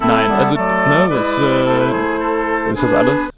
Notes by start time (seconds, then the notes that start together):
0.00 A3 C4 E4 A4
0.27 G3 B3
0.53 F#3 A3 A4 D5
1.09 G#3 E4 B4
1.64 A3 A4 C5
1.79 B4
1.92 G#4
2.19 A4
2.74 B3 D4 G#4 B4